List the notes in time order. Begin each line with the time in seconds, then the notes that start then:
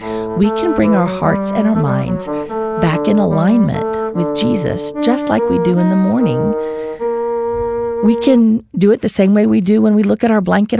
0.00 A2
0.42 A3
0.81 E3
1.03 F#3
1.22 G3
1.73 A3
1.85 G3
2.05 F#3
2.25 D3
2.48 A3
2.89 D3
3.28 G3
3.72 A3
4.12 D3
4.93 D4
5.36 A#3
5.74 D#4
6.18 D#3
6.98 A#3